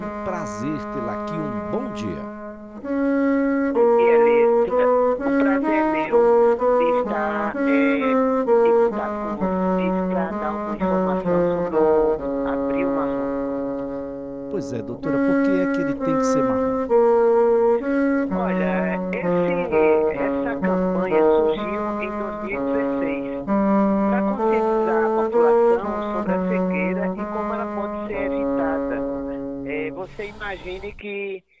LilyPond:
\new Staff \with { instrumentName = "bassoon" } { \time 4/4 \tempo 4 = 64 gis2. cis'4 | ais4 b8 cis'8 dis'8 ais8 b8 gis8 | cis'8 c'8 ais8 gis8 fis4 gis8 fis8 | f8 dis8 cis2. |
cis'4 c'4 ais4 cis'8 fis8~ | fis8 f8 dis8 cis8 fis8 dis8 gis4 | cis4 g4 a4 ais8 gis8 | fis4 gis4 cis2 | }